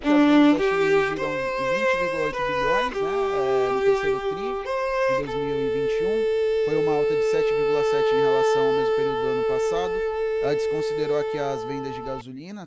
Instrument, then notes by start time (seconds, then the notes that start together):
violin
0.03 D4
0.58 G4
1.16 C5
2.32 B4
2.93 G4
4.65 C5
5.26 A4